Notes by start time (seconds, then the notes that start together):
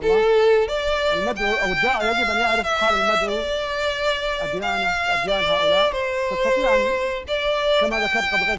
0.02 A4
0.67 D5
1.35 G5
1.99 F5
2.63 E5
3.28 D5
4.62 F5
5.27 D5
5.92 C5
7.27 D5
7.91 G5